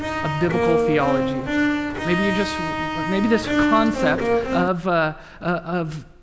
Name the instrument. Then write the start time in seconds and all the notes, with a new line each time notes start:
double bass
0.00 D#4
0.51 A#3
0.99 C4
1.46 D4
1.97 D#4
3.46 D4
3.93 C4
4.20 A#3
4.44 C4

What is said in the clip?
of biblical theology. Maybe you just, maybe this concept of, uh, uh, of